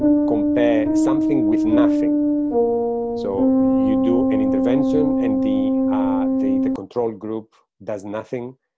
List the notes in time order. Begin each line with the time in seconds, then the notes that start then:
0.00 D4
0.85 D#4
1.69 D4
2.50 A#3
3.37 C4